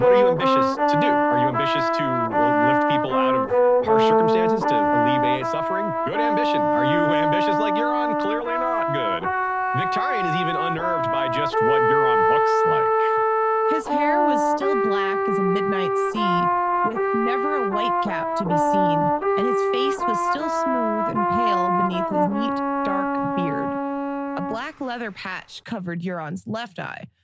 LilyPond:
\new Staff \with { instrumentName = "trombone" } { \time 4/4 \tempo 4 = 78 b8 c'8 d'4 e'4 d'4 | c'8 b8 a4 d'4 e'4 | d'2. e'4 | fis'2 e'4 a'4~ |
a'2 d'4 g'4~ | g'4 f'4 g'4 f'8 e'8 | d'4 g'4 f'8 e'4 f'8~ | f'8 e'16 d'16 cis'2. | }